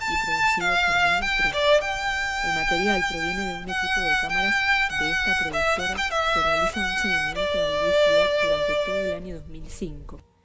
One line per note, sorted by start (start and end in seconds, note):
0.00 0.60 A5
0.60 1.21 F5
1.21 1.52 G5
1.53 1.81 D5
1.81 3.64 G5
3.68 4.29 F#5
4.29 4.89 G5
4.89 5.50 F#5
5.52 5.79 E5
5.79 5.94 F#5
5.97 6.10 G5
6.10 6.72 E5
6.73 7.34 F#5
7.34 9.18 D5